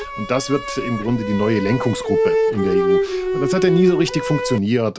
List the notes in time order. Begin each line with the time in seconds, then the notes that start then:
0.00 C#5
1.04 B4
2.03 A4
2.56 G4
3.07 F#4
4.07 B4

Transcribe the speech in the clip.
Und das wird im Grunde die neue Lenkungsgruppe in der EU. Und das hat ja nie so richtig funktioniert.